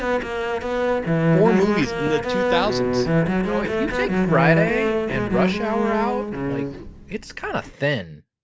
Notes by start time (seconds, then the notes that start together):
0.00 B3
0.22 A#3
0.61 B3
1.05 E3
1.45 F#3
1.62 G#3
1.83 A#3
2.23 B3
2.65 B2
3.06 E3
3.27 F#3
3.44 G#3
3.67 A3
3.91 B3
4.08 F#3
4.27 E3
4.67 A3
5.12 G#3
5.30 F#3
5.51 G#3
6.32 C#3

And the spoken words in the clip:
four movies in the two thousands. no, if you take Friday and Rush Hour out, like it's kind of thin.